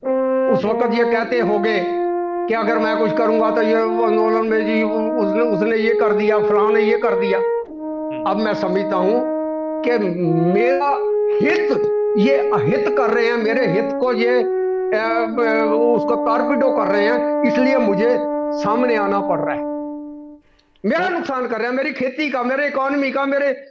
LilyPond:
\new Staff \with { instrumentName = "horn" } { \time 4/4 \tempo 4 = 94 c'4 ais4 f'2 | dis'2 f'4 dis'4~ | dis'4 gis'2 ais'4 | dis'1 |
f'4 gis'2.~ | gis'4 cis'4 fis'4. e'8 | d'1~ | d'1 | }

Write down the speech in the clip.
उस वक्त ये कहते हो गए कि अगर मैं कुछ करूँगा तो ये आंदोलन में जी उसने उसने ये कर दिया फलां ने ये कर दिया। हम्म, अब मैं समझता हूँ कि मेरा हित ये अहित कर रहे हैं मेरे हित को ये अ, उसको टारपिडो कर रहे हैं इसलिए मुझे सामने आना पड़ रहा है। मेरा तो- नुकसान कर रहे हैं मेरी खेती का मेरे इकोनॉमी का मेरे